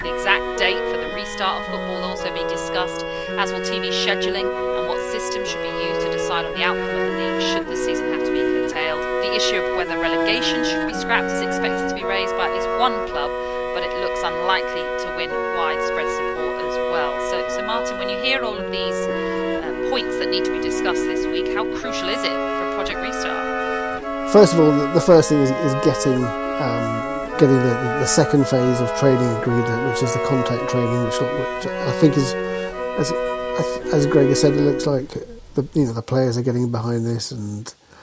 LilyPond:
<<
  \new Staff \with { instrumentName = "clarinet" } { \time 4/4 \tempo 4 = 55 dis''2 cis''2 | dis''8 cis''2~ cis''8 b'4 | dis''4 gis''4 fis''4 e''4 | dis''2 cis''4 dis''4~ |
dis''4 cis''4 b'2 | e''4 fis''4 e''4 dis''4 | e''4 fis''4 e''4 fis''8 e''8 | dis''4 cis''4 dis''4 b'4 | }
  \new Staff \with { instrumentName = "viola" } { \time 4/4 b'2. ais'4 | b'2 ais'4 fis'4 | b'2 ais'4 cis''4 | b'2 cis''4 b'4~ |
b'4 ais'4 fis'2 | cis''4 dis''4 cis''4 c''4 | cis''4 dis''4 b'4 cis''4~ | cis''8 b'4 ais'8 b'4 fis'4 | }
  \new Staff \with { instrumentName = "cello" } { \time 4/4 fis'4 gis'2 fis'4~ | fis'4 gis'4 fis'8 e'8 dis'4 | fis'4 e'8 dis'8 cis'4 fis'4~ | fis'1~ |
fis'4. e'8 dis'2 | gis'4 a'4 gis'2~ | gis'4 a'4 gis'4 fis'4~ | fis'2. dis'4 | }
  \new Staff \with { instrumentName = "bassoon" } { \time 4/4 b8 ais8 gis8 fis8 e4 fis4 | b4 e4 fis4 b,4 | b4 e4 fis4 ais4 | b2 ais4 b4 |
b,4 fis4 b,2 | cis'4 c'4 cis'4 gis4 | cis'4 b8 a8 gis4 ais4 | b4 fis4 b4 b,4 | }
>>